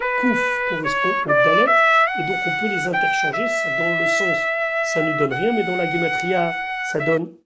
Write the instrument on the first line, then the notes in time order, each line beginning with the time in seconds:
trumpet
0.00 B4
0.83 C#5
1.27 D5
1.66 E5
2.06 F#5
2.92 G5
3.33 E5
5.30 F#5
6.98 E5